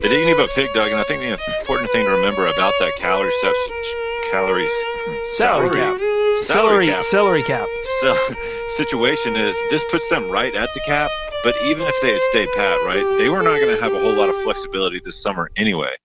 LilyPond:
\new Staff \with { instrumentName = "violin" } { \time 4/4 \tempo 4 = 130 b'4 cis''2 dis''8 cis''8 | b'4 cis''4. b'4. | ais'1 | fis'4 gis'4 ais'2~ |
ais'4 c''4 ais'2~ | ais'2. dis''4~ | dis''8 d''4 c''4. b'4 | g'4 a'4 g'2 | }